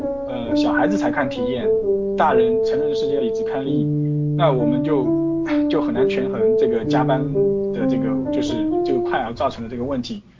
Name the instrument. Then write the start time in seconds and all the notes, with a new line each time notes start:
tuba
0.00 C#4
0.48 D4
1.12 C#4
1.36 B3
1.62 A3
1.82 G3
2.29 A3
3.65 D3
4.58 D4
5.03 E4
5.47 D4
5.95 G3
6.37 A3
6.83 D3
7.33 G3
7.78 C4
8.24 D4
8.48 D#4
8.70 F4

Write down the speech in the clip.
呃，小孩子才看体验，大人成人世界里只看利益。那我们就就很难权衡这个加班的这个就是这个快而造成的这个问题。